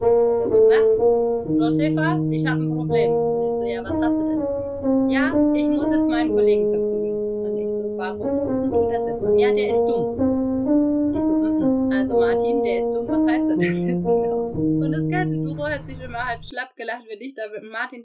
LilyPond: \new Staff \with { instrumentName = "tuba" } { \time 4/4 \tempo 4 = 124 ais4 a4 ais4 dis4~ | dis2 ais2 | dis'4 cis'4 c'4 d'4 | dis'4 gis2.~ |
gis4 cis'8 c'8 ais4 gis4 | ais4 c'4 d'4 dis'4 | c'4 ais2 dis'4 | f4 ais4 dis2 | }